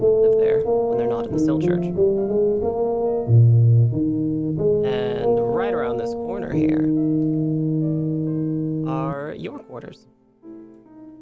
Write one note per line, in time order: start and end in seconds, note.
0.00 0.65 A3
0.65 1.30 A#3
1.31 1.61 D#3
1.61 1.94 F3
1.96 2.28 G3
2.28 2.60 G#3
2.62 3.27 A#3
3.27 3.91 A#2
3.91 4.57 D#3
4.58 5.21 G#3
5.21 6.51 A#3
6.52 9.13 D#3